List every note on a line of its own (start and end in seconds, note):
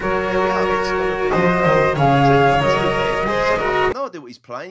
0.00 1.31 F#3
0.00 1.94 F#4
0.00 1.31 A#4
0.00 1.29 C#5
1.29 1.65 F3
1.29 1.95 C5
1.29 1.94 D#5
1.65 1.96 D#3
1.95 2.61 C#3
1.95 2.60 G#4
1.95 3.25 C#5
1.95 2.61 F5
2.60 3.25 F#3
2.60 3.25 A#4
2.60 3.92 D#5
3.25 3.91 G#3
3.25 3.59 G#4
3.25 3.58 C5
3.58 3.91 F#4
3.58 3.90 A#4